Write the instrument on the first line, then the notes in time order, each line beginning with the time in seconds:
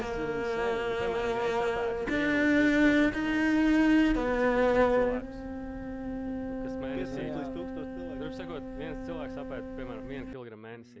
cello
0.00 A#3
2.09 D4
3.13 D#4
4.15 B3
5.17 C4